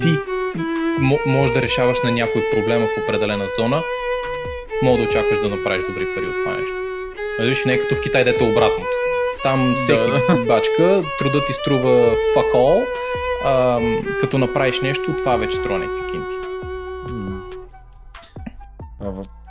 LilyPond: \new Staff \with { instrumentName = "violin" } { \time 4/4 \tempo 4 = 109 g'8 fis'8 e'4 ais'4 b'4 | a'2 b'2~ | b'8 a'8 gis'4 fis'2~ | fis'4 gis'2 a'4 |
b'4 cis''4 b'4 a'4 | cis''4 d''8 a'4. b'4~ | b'4 a'8 g'8 fis'2~ | fis'1 | }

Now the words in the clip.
ти м- можеш да решаваш на някой проблема в определена зона, мога да очакваш да направиш добри пари от това нещо. Разбираш, не е като в Китай, дето е обратното. Там всеки Да, да. бачка, трудът ти струва all, ам, като направиш нещо, това вече струва някакви кинти. А в...